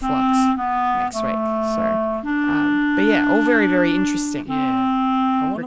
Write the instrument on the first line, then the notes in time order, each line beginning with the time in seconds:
clarinet
0.02 C4
0.56 B3
1.12 A3
2.23 D4
4.46 C4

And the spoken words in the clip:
Flux next week. So, um, but yeah, all very very interesting. Yeah. I want